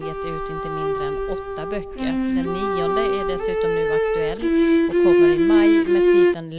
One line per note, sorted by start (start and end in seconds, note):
0.00 1.96 G4
1.96 2.44 C4
2.45 3.39 G4
3.39 4.37 A4
4.41 4.90 E4
4.91 5.36 F4
5.36 5.85 E4
5.86 6.34 F4